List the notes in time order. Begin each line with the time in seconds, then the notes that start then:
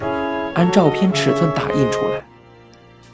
0.00 C#4 E4 G#4 C#5
0.55 F#3 F#4 A4
0.82 D#5
1.08 C#3 G#4 E5
1.24 C#5
1.66 G#3 C5 D#5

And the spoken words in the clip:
按照片尺寸打印出来。